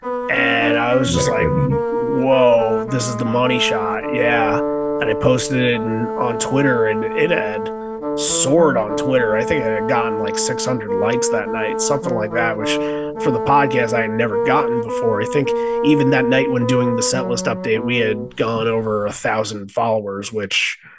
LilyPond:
\new Staff \with { instrumentName = "bassoon" } { \time 4/4 \tempo 4 = 105 b8 cis'8 d'8 cis'8 b4 ais4 | b8 a8 gis4 a4 d4~ | d2 a2~ | a2 d8 e8 fis8 d8 |
a2. ais4 | a4 f8 e8 d4 a4~ | a4 ais4 b4 ais4~ | ais4 b4 fis4 b,4 | }